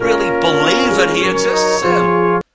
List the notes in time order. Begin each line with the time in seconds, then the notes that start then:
0.00 A#3 C#4 F4 A#4
0.90 G#3
1.20 F#3 A#4 C#5
1.51 D#4
1.81 F3 F4 G#4